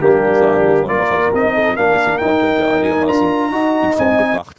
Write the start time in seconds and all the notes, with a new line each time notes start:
0.00 G3 A#3 D4 G4
0.87 A#3 F4 A#4 D5
1.33 C4 D#4 D#5
1.54 A4
1.76 A#3 D4 A#4 F5
2.18 D#4 G5
2.83 G#5
3.07 D4 F4 A#5
3.50 D#4 F#4 D#5
3.93 C4 D#4 G#5